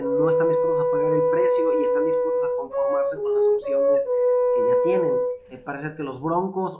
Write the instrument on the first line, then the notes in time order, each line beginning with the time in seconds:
horn
0.00 B4
2.70 C#5
3.15 G#4
3.62 C#5
4.05 B4